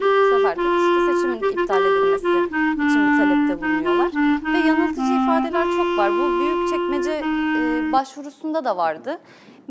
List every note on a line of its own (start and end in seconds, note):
0.00 0.54 G4
0.55 1.37 F4
1.40 1.54 G4
1.54 1.68 F4
1.68 2.20 G4
2.20 2.48 F4
2.49 2.75 D#4
2.75 3.58 D4
3.58 3.82 D#4
3.82 4.10 F4
4.11 4.39 D4
4.41 4.94 D#4
4.94 5.49 C4
5.49 7.15 F4
7.18 7.98 D#4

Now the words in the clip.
bu sefer de işte seçimin iptal edilmesi için bir talepte bulunuyorlar. Ve yanıltıcı ifadeler çok var. Bu büyük çekmece e, başvurusunda da vardı.